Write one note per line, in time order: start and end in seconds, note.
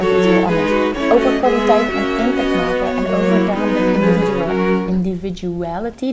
0.00 0.45 F#3
0.00 0.23 F#4
0.00 0.48 A4
0.00 0.46 C#5
0.24 0.47 E4
0.45 0.92 G#3
0.45 0.94 D#4
0.45 0.71 G#4
0.45 0.93 B4
0.71 0.94 F#4
0.94 1.41 A3
0.94 1.41 C#4
0.94 1.17 C#5
1.00 1.16 E4
1.16 1.39 F#4
1.16 1.43 D#5
1.41 1.88 G#3
1.41 1.90 B3
1.41 1.88 G#4
1.41 2.35 E5
1.88 2.34 A#3
1.88 2.60 C#4
1.88 3.28 F#4
2.34 3.04 B3
2.34 2.82 D#5
2.60 3.07 B3
2.84 3.55 C#5
3.05 3.52 F#3
3.05 3.53 A#3
3.28 3.51 E4
3.53 3.77 G#3
3.53 3.99 B3
3.53 4.01 D#4
3.53 4.46 B4
3.77 3.99 F#3
3.99 4.22 F3
3.99 4.94 C#4
3.99 4.46 G#4
4.23 4.46 C#3
4.46 4.93 F#3
4.46 4.92 F#4
4.46 4.93 A#4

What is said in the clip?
over iets heel anders. Over kwaliteit en impact maken. En over daarom de individual, individuality,